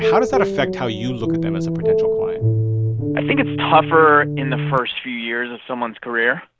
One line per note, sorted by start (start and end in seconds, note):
0.00 0.30 A3
0.32 0.61 G3
0.61 1.20 F#3
1.22 1.81 E3
1.81 2.40 A3
2.40 2.98 A2
2.98 4.77 D3